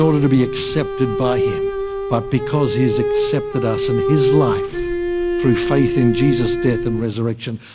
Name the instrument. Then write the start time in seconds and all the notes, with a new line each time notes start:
viola
0.00 G4
2.35 G#4
3.51 G4
4.72 F4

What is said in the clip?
order to be accepted by Him, but because He has accepted us and His life through faith in Jesus' death and resurrection